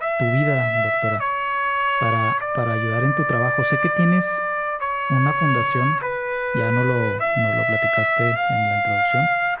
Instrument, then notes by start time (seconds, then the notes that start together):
trumpet
0.00 E5
1.19 C#5
2.40 D5
4.79 C#5
6.02 B4
7.19 E5
8.36 F5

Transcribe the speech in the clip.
tu vida, doctora, para, para ayudar en tu trabajo? Sé que tienes una fundación, ya no lo, no lo platicaste en la introducción.